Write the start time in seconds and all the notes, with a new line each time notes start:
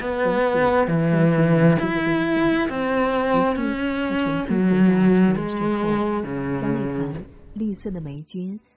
0.00 B3
0.87 E3
1.79 E4
2.69 C4
3.56 C#4
4.49 F#3
5.35 G#3
6.23 C#3